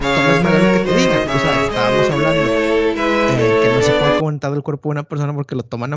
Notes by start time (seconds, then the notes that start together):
0.00 C#3 G#4 C#5 F5
0.41 F#3 F#4 A#4 C#5
0.84 F3 C5 D#5
1.05 D#3
1.26 C#3 G#4 C#5 E5
1.69 G#3 C5 D#5
1.89 F#4
2.09 A3 E4 C#5
2.56 A4
2.94 G#3 B4 E5
3.36 A3 A4 C#5
3.80 B3 D4 D5
4.02 G#4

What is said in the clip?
te tomes mal algo que te digan. Tú sabes, estábamos hablando eh, que no se puede comentar del cuerpo de una persona porque lo toman a